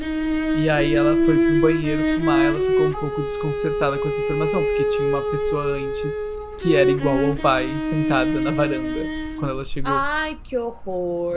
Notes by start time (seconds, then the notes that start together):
0.00 D#4
0.76 E4
1.84 D#4
2.20 E4
2.55 F#4
2.93 G#4
6.61 F#4
6.99 C#4
7.37 D#4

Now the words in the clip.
E aí ela foi pro banheiro fumar, ela ficou um pouco desconcertada com essa informação, porque tinha uma pessoa antes que era igual ao pai sentada na varanda quando ela chegou. Ai, que horror.